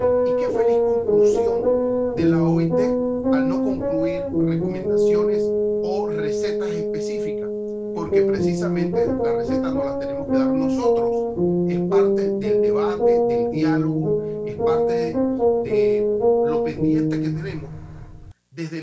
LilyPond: \new Staff \with { instrumentName = "tuba" } { \time 4/4 \tempo 4 = 111 b4 ais4 gis8 ais8 b4 | e4 b4 c'4 cis'4 | e8 fis8 gis2.~ | gis2. g8 f8~ |
f8 ais16 c'16 ais8 c'8 cis'4 c'4 | ais4 f4 g4 gis4 | ais4 dis4 gis4 ais4 | c'8 ais8 gis4 ais4 dis4 | }